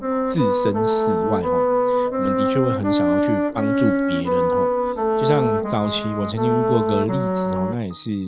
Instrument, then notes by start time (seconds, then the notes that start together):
bassoon
0.00 C4
0.36 B3
0.73 A3
1.41 B3
2.10 C4
2.82 D4
3.53 C#4
4.24 B3
4.95 A3
5.62 G#3
6.36 A3
7.07 F#3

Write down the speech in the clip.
置身事外哈，我们的确会很想要去帮助别人哈。就像早期我曾经遇过个例子哦，那也是